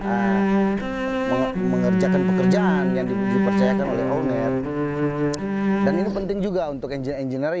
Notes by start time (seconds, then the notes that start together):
0.00 G3
0.80 C4
1.53 F#3
3.06 G3
3.87 C3
4.63 D3
5.38 G3